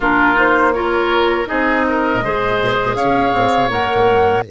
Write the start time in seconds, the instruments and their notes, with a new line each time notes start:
0.00 bassoon A#3, clarinet D4, oboe F4, flute A#4
0.34 clarinet D#4, flute C5
0.72 clarinet F4, oboe A#4, flute C#5
1.45 bassoon C4, clarinet D#4, oboe G#4, flute D#5
1.88 oboe A#4
2.20 bassoon G#3, clarinet G#4, oboe C5
2.95 bassoon C#4, oboe C#5, flute F5
3.33 bassoon C4
3.69 bassoon A#3, clarinet A#4, flute F#5